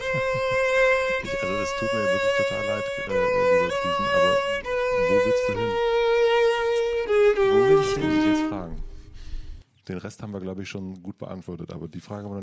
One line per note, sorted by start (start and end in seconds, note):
0.00 1.22 C5
1.25 3.09 C#5
3.09 3.69 B4
3.69 4.61 C#5
4.64 5.54 B4
5.54 7.06 A#4
7.06 7.36 G#4
7.36 7.97 G4
8.00 8.61 D#4